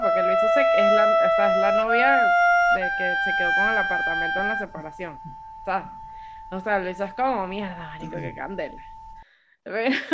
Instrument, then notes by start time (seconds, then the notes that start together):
clarinet
0.00 E5
1.85 F5
2.79 G5
4.64 A5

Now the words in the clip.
Porque Luiso se, es, la, o sea, es la novia de que se quedó con el apartamento en la separación. ¿sabes? O sea, Luiso es como mierda, marico, qué candela.